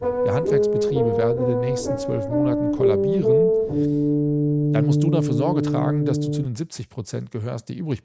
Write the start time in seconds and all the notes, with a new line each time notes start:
0.01 B3
0.46 G#3
0.95 A#3
1.37 B3
1.85 C#4
2.30 D4
2.78 G3
3.22 A3
3.69 D3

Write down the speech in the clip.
der Handwerksbetriebe werden in den nächsten zwölf Monaten kollabieren. Dann musst du dafür Sorge tragen, dass du zu den 70 Prozent gehörst, die übrig